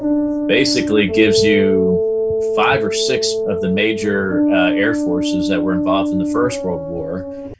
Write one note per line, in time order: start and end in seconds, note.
0.00 1.07 D4
1.08 4.29 A3
4.30 6.43 D4
6.43 7.50 C#4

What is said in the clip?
basically gives you five or six of the major uh, air forces that were involved in the First World War,